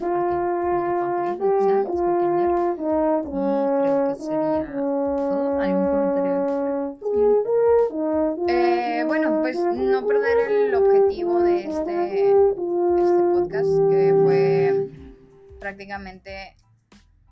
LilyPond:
\new Staff \with { instrumentName = "horn" } { \time 4/4 \tempo 4 = 129 f'2. g'4 | f'2 dis'4 cis'4~ | cis'4 dis'4 cis'2~ | cis'2. gis'4 |
ais'4 dis'4 f'4 dis'4~ | dis'8 f'8 g'8 gis'8 ais'8 gis'8 g'4 | f'4 dis'8 f'8 g'4 f'4~ | f'4 g'2. | }